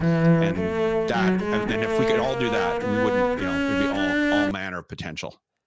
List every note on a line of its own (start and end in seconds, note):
0.00 0.55 E3
0.56 1.12 A3
1.13 1.39 F#3
1.39 1.67 G#3
1.71 2.24 A3
2.24 2.81 A#3
2.81 3.38 B3
3.39 3.95 C#4
3.95 4.51 D4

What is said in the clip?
and that and then if we could all do that, we wouldn't you know there'd be all all manner of potential.